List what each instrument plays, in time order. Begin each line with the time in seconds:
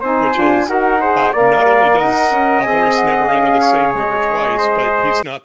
0.00 bassoon C4, saxophone D#4, trumpet C5, flute G#5
0.34 bassoon D4, saxophone F4
0.65 bassoon D#4, saxophone F#4, trumpet A#4, flute F#5
1.01 saxophone G#4, trumpet C5
1.32 bassoon A#3, saxophone A#4, trumpet D5, flute F5
1.97 bassoon D#4, trumpet D#5, flute F#5
2.31 bassoon C#4
2.61 bassoon C4, saxophone G#4, flute G#5
2.95 flute F#5
3.27 bassoon C#4, flute F5
3.60 trumpet C#5
3.94 bassoon G#3, flute D#5
4.58 trumpet C5